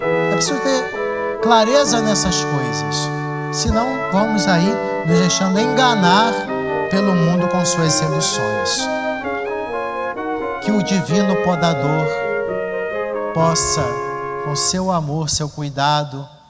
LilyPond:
<<
  \new Staff \with { instrumentName = "trumpet" } { \time 4/4 \tempo 4 = 130 e''4 d''2 cis''4 | d''1 | e''4 fis''4 e''2 | fis''4 g''4 dis''2 |
gis''4 g''8 gis''16 g''16 gis''4 g''4 | f''8 gis''4. fis''2 | dis''4 f''2 dis''4~ | dis''8 cis''2.~ cis''8 | }
  \new Staff \with { instrumentName = "horn" } { \time 4/4 gis'4 a'4 b'4 a'4~ | a'1~ | a'2 b'4 a'4~ | a'4 b'4 g'4 c''4~ |
c''4 cis''4 c''4 dis''4 | gis'4 cis''8 c''8 ais'4 gis'8 ais'8 | c''4 cis''2~ cis''8 c''16 ais'16 | c''4 gis'2. | }
  \new Staff \with { instrumentName = "trombone" } { \time 4/4 b4 fis'4 e'2 | fis'1 | e'4 d'2 cis'4 | d'2 dis'8 d'8 c'4 |
f'2. dis'4 | cis'8 dis'8 f'4 fis'8 f'8 dis'4 | gis'2 ais'2 | gis'8 dis'8 f'2. | }
  \new Staff \with { instrumentName = "tuba" } { \time 4/4 e4 fis4 gis4 a4 | d1 | cis'4 d'4 g4 a4 | d4 g4 c'8 ais8 gis8 g8 |
f4 dis8 g8 gis8 ais8 c'4 | cis'4 ais4 dis'8 cis'8 c'8 ais8 | gis4 cis'8 c'8 ais8 gis8 fis4 | gis4 cis2. | }
>>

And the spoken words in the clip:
É preciso ter clareza nessas coisas. Senão, vamos aí nos deixando enganar pelo mundo com suas seduções. Que o divino podador possa com seu amor, seu cuidado,